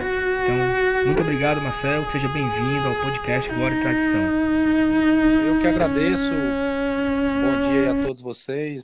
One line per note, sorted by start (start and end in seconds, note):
0.00 1.15 F#4
1.20 3.49 G#4
3.49 5.80 D#4
5.82 8.09 C#4